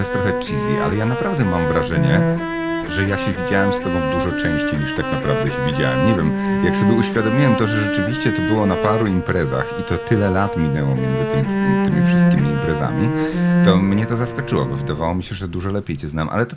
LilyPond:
\new Staff \with { instrumentName = "cello" } { \time 4/4 \tempo 4 = 126 b4 gis4 ais4 b4 | e4 e'4 d'8 c'8 b4 | c'4 d'4 dis'8 c'8 a8 b8 | c'4 g2 c'4 |
d'4 dis'4 a4 ais4~ | ais2. a4 | g4 f4 ais4 dis4 | f4 ais,2. | }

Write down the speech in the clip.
jest trochę cheesy, ale ja naprawdę mam wrażenie, że ja się widziałem z tobą dużo częściej niż tak naprawdę się widziałem. Nie wiem, jak sobie uświadomiłem to, że rzeczywiście to było na paru imprezach i to tyle lat minęło między tym, tymi wszystkimi imprezami, to mnie to zaskoczyło, bo wydawało mi się, że dużo lepiej cię znam, ale to